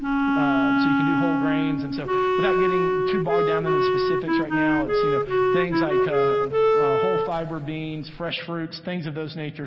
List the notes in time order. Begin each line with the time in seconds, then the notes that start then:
0.00 C#4
2.04 F#4
3.25 G#4
3.62 F#4
4.23 E4
4.46 D#4
4.85 G#4
5.26 F#4
5.68 E4
5.86 F#4
6.08 G#4
6.50 A4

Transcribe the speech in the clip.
uh, so you can do whole grains, and so without getting too bogged down in the specifics right now, it's you know things like uh, uh, whole fiber beans, fresh fruits, things of those nature.